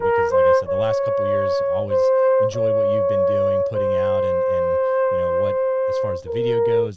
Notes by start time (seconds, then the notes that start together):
0.00 A#4
0.30 C5
0.65 C#5
1.89 C5
2.52 C#5
3.73 C5
6.26 A#4